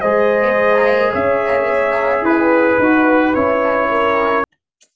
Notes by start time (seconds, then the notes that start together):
0.00 G#3 G#4 C5 D#5
1.11 C#4 C#5 E5
2.22 E4 B4
2.78 D#4 F#4
3.34 C#4 E4 C#5
3.90 A#4